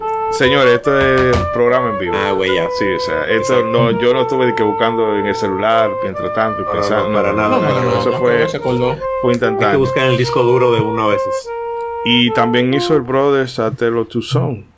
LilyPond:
\new Staff \with { instrumentName = "saxophone" } { \time 4/4 \tempo 4 = 147 a'4 b'8 cis''8 d''2 | cis''4 a'4 b'2 | c''4. ais'8 a'2~ | a'2 c''4 d''4~ |
d''4 c''2.~ | c''4 ais'4 c''4 g'4 | c''4 ais'2 c''4 | ais'2 a'4 f'4 | }